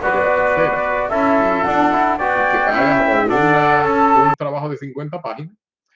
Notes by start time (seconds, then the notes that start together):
0.00 B3 F#4 B4 D5
1.09 C#4 E4 A4 E5
1.63 D4 F#5
1.91 E4
2.18 B3 F#4 D5 G5
2.71 C#4 E4 E5
3.28 D4 A4 D5 F#5
3.82 C#4 A4 A5